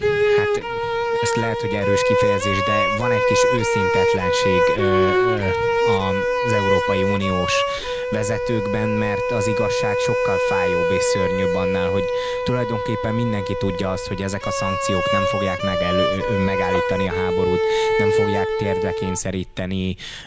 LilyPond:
\new Staff \with { instrumentName = "violin" } { \time 4/4 \tempo 4 = 100 gis'4 ais'2 b'4 | cis''4 b'4 ais'4 b'4 | fis'4 ais'4 b'2 | cis''4 b'2.~ |
b'1~ | b'1 | cis''2 d''4 b'4~ | b'8 a'2.~ a'8 | }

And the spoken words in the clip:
hát ezt lehet, hogy erős kifejezés, de van egy kis őszintetlenség ö, ö, az Európai Uniós vezetőkben, mert az igazság sokkal fájóbb és szörnyűbb annál, hogy tulajdonképpen mindenki tudja azt, hogy ezek a szankciók nem fogják megelő, megállítani a háborút, nem fogják térdre kényszeríteni